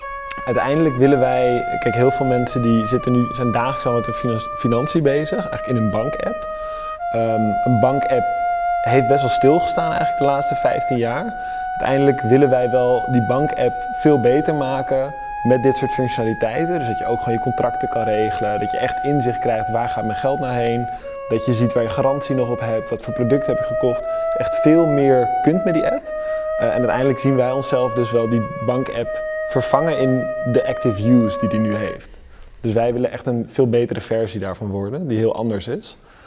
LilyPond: \new Staff \with { instrumentName = "flute" } { \time 4/4 \tempo 4 = 60 cis''4 f''4. dis''8 d''4~ | d''4 dis''2 f''4~ | f''2. fis''4~ | fis''2. gis''4~ |
gis''8 fis''2.~ fis''8~ | fis''4 cis''2 dis''4 | e''4 fis''8 e''8 dis''4 cis''4~ | cis''4 dis''2 cis''4 | }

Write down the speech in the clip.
Uiteindelijk willen wij, kijk heel veel mensen die zitten nu, zijn dagelijks al met een financiën bezig, eigenlijk in een bank-app. Um, een bank-app heeft best wel stilgestaan eigenlijk de laatste 15 jaar. Uiteindelijk willen wij wel die bank-app veel beter maken met dit soort functionaliteiten. Dus dat je ook gewoon je contracten kan regelen. Dat je echt inzicht krijgt waar gaat mijn geld naar heen. Dat je ziet waar je garantie nog op hebt. Wat voor producten heb je gekocht. Echt veel meer kunt met die app. Uh, en uiteindelijk zien wij onszelf dus wel die bank-app vervangen in de active use die die nu heeft. Dus wij willen echt een veel betere versie daarvan worden, die heel anders is.